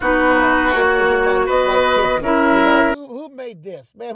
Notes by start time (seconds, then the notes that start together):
0.00 B3 D#4 F#4 B4
0.72 A#3 F#4 C#5
1.46 B3 B4 D#5
2.21 C#4 E4 A#4 E5